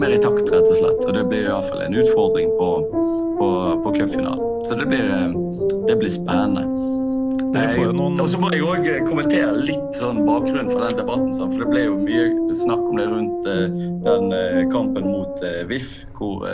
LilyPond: \new Staff \with { instrumentName = "tuba" } { \time 4/4 \tempo 4 = 124 gis4 a4 b4 cis'4 | a2 e'4 f'8 e'8 | d'8 c'8 ais4 c'4 f8 g8 | a8 f8 c'2. |
f2 f'8 e'8 d'4 | cis'4 d'8 c'8 b4 c'4 | d'4 e'4 f'2 | f4 ais4 c'4 cis'4 | }